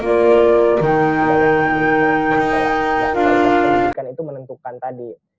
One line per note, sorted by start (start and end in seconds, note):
0.00 0.78 A#3
0.00 0.80 F4
0.00 3.93 A#4
0.00 0.82 D5
0.80 2.36 D#3
0.80 3.12 D#4
0.80 3.14 G5
2.37 3.14 D#4
3.12 3.92 D4
3.12 3.90 F4
3.12 3.92 F5